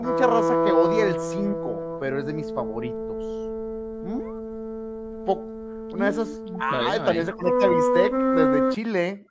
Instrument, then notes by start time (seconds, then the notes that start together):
bassoon
0.02 E3
2.00 A3
7.42 B3
8.09 C4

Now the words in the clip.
mucha raza que odia el 5, pero es de mis favoritos. ¿Mm? Una de esas. Mm, también se conecta Bistec desde Chile.